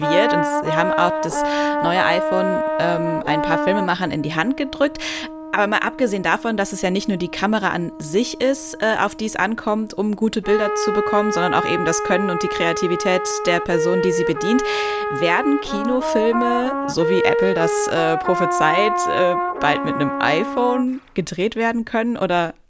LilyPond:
\new Staff \with { instrumentName = "trombone" } { \time 4/4 \tempo 4 = 92 d'4 dis'4 d'4 dis'4~ | dis'4 d'4 dis'2~ | dis'1~ | dis'1 |
gis'1~ | gis'4 ais'4 gis'2 | cis'8 dis'8 f'8 cis'8 ais'4 gis'8 fis'8 | f'2 cis'2 | }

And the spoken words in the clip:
wird. Und sie haben auch das neue iPhone ähm, ein paar Filmemachern in die Hand gedrückt. Aber mal abgesehen davon, dass es ja nicht nur die Kamera an sich ist, äh, auf die es ankommt, um gute Bilder zu bekommen, sondern auch eben das Können und die Kreativität der Person, die sie bedient, werden Kinofilme, so wie Apple das äh, prophezeit, äh, bald mit einem iPhone gedreht werden können oder